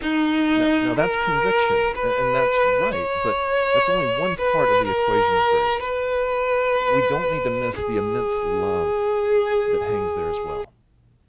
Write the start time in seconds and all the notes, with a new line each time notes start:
0.02 D#4
0.97 A#4
1.95 B4
2.92 C#5
4.38 B4
4.84 A#4
5.80 B4
7.75 G#4